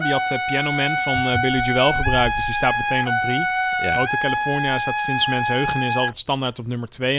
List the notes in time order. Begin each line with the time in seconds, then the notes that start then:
0.00 F#5
2.03 G#5
3.05 F#5
4.06 G#5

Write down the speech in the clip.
Die had eh, Piano Man van eh, Billy Joel gebruikt. Dus die staat meteen op 3. Ja, Hotel California staat sinds mensheugenis altijd standaard op nummer 2.